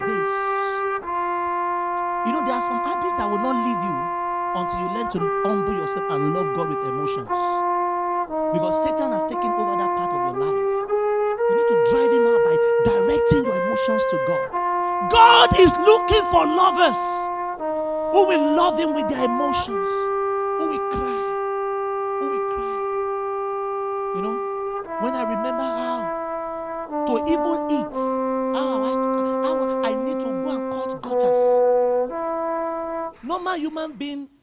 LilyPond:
\new Staff \with { instrumentName = "trombone" } { \time 4/4 \tempo 4 = 58 g'4 f'2.~ | f'4 g'2 f'4 | dis'4 f'4 g'8 gis'8 ais'4~ | ais'4 c''4 f'2~ |
f'4 dis'4. f'8 g'4~ | g'1 | e'2 d'4 c'4~ | c'2 b4 e'4 | }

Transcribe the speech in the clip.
days. You know, there are some habits that will not leave you until you learn to humble yourself and love God with emotions. Because Satan has taken over that part of your life. You need to drive him out by directing your emotions to God. God is looking for lovers Oh, who will love him with their emotions, oh, who will cry, oh, who will cry. You know, when I remember how to even eat, how I, how I need to go and cut gutters. Normal human being